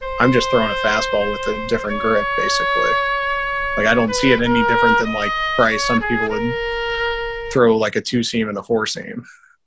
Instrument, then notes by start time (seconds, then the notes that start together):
oboe
0.01 C5
1.88 C#5
4.08 B4
4.45 A#4
5.04 D#5
5.70 C#5
6.00 G#4
6.29 A#4